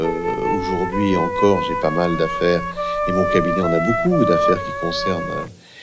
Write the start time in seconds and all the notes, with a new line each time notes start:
0.02 A4
0.91 B4
1.82 C#5
2.75 D5
3.62 E5
4.10 D5
4.54 C#5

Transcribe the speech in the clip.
aujourd'hui encore, j'ai pas mal d'affaires, et mon cabinet en a beaucoup, d'affaires qui concernent